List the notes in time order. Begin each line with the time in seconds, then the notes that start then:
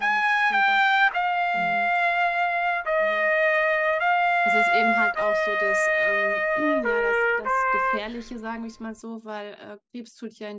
0.00 G#5
0.52 G5
1.13 F5
2.85 D#5
3.99 F5
5.15 D#5
6.84 A#4
7.45 C5